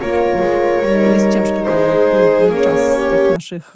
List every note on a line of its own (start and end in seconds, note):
0.00 0.40 A#3
0.00 0.85 F4
0.00 1.67 A#4
0.00 1.64 C#5
0.40 0.81 G#3
0.81 1.66 G3
0.81 2.51 D#4
1.64 2.50 G#3
1.64 2.94 G#4
1.64 2.48 C5
2.50 3.34 A#3
2.50 3.35 C#4
2.50 3.36 C#5
2.95 3.36 G4